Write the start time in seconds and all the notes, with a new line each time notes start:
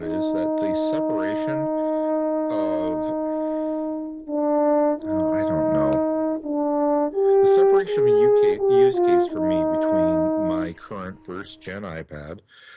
0.00 D#4
4.27 D4
4.98 D#4
6.43 D4
7.13 G4
7.84 G#4
8.58 G4
8.93 F4
9.27 D#4